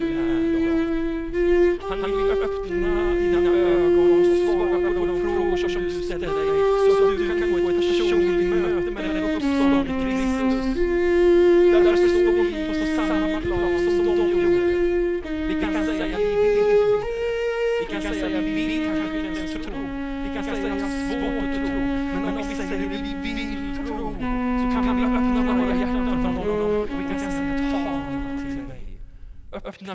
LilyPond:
\new Staff \with { instrumentName = "viola" } { \time 4/4 \tempo 4 = 67 e'4. f'8 g'4 f'4~ | f'2. g'4 | f'2 dis'8 cis'8 c'4 | f'2 dis'4 f'4~ |
f'4 dis'4 gis'4 ais'4 | dis'2 cis'2~ | cis'2. b4~ | b4. gis8 cis'2 | }